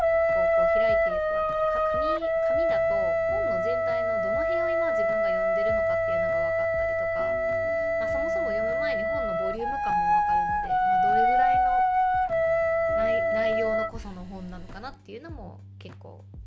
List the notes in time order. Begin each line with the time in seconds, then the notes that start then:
0.00 E5
1.09 D#5
2.20 E5
9.59 G#5
10.66 F#5
12.28 E5